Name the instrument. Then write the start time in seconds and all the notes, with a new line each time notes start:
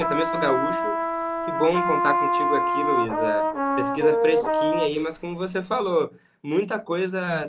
trombone
0.00 E4
1.73 F4
3.11 D#4
3.54 C#4
3.99 A#3
4.45 D#4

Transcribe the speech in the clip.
Eu também sou gaúcho. Que bom contar contigo aqui, Luísa pesquisa fresquinha aí, mas como você falou, muita coisa